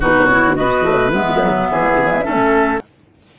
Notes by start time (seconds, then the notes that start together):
0.00 B2 D#4 F#4 B4
0.25 E4 C#5
0.54 B3 F#4 B4 D#5
0.83 A3
1.12 G#3 B3 E5
1.42 F#3
1.70 E3 G#4
2.22 A3 C#4 A4